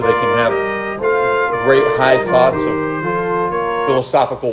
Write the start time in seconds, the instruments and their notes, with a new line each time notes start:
0.00 tuba A#3, trombone F4, horn A#4, trumpet D5
0.48 tuba G3, trombone G4, trumpet D#5
0.97 tuba A3, trombone F4, horn C5, trumpet F5
1.48 tuba A#3, horn A#4, trumpet D5
1.77 tuba A3
1.99 tuba G3, trombone D#4, trumpet D#5
2.24 tuba F3, trombone F4, trumpet D5
2.51 tuba D#3, trombone G4, trumpet C5
3.01 tuba F3, trombone F4, horn A4
3.49 tuba A#3, horn A#4, trumpet C#5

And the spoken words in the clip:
they can have great high thoughts of philosophical